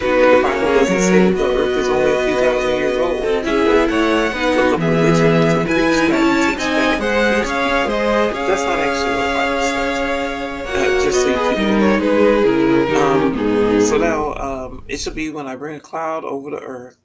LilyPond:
<<
  \new Staff \with { instrumentName = "violin" } { \time 4/4 \tempo 4 = 135 b'4 cis''2 dis''4~ | dis''2.~ dis''8. e''16~ | e''8. fis''2 e''4~ e''16~ | e''8. gis''4 a''4 gis''4 fis''16~ |
fis''8. f''4 dis''4 f''4~ f''16~ | f''1 | fis''4 dis''4. cis''8 b'4 | ais'2 gis'2 | }
  \new Staff \with { instrumentName = "violin" } { \time 4/4 fis'4. gis'8 ais'4 b'4~ | b'2.~ b'16 a'8 gis'16~ | gis'8. cis''4 b'8 fis'8 gis'4~ gis'16~ | gis'8. b'4 cis''4 dis''4 c''16~ |
c''8. cis''4 c''4 cis''4~ cis''16~ | cis''1~ | cis''4. b'8 ais'4 gis'4~ | gis'4 g'4 dis'2 | }
  \new Staff \with { instrumentName = "viola" } { \time 4/4 dis'4 cis'4 fis'2~ | fis'2.~ fis'8. e'16~ | e'4.~ e'16 dis'4 b4~ b16~ | b8. e'2 dis'4 gis'16~ |
gis'1~ | gis'1 | fis'4. gis'8 dis'2 | e'4 dis'8 cis'8 b2 | }
  \new Staff \with { instrumentName = "cello" } { \time 4/4 b4 ais4 fis4 b4~ | b2.~ b16 c'8 cis'16~ | cis'16 b8 a4 b4 e4~ e16~ | e8. e'8 dis'8 cis'4 c'4 gis16~ |
gis8. cis'4 gis4 cis'4~ cis'16~ | cis'1 | ais4 b4 g4 gis4 | cis4 dis4 gis,2 | }
>>